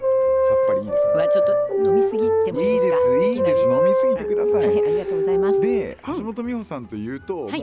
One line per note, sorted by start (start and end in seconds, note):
0.00 0.83 C5
0.87 1.69 D5
1.69 2.10 G4
2.10 2.52 A4
2.53 3.36 B4
3.36 4.19 C5
4.20 5.03 G#4
5.03 5.87 G4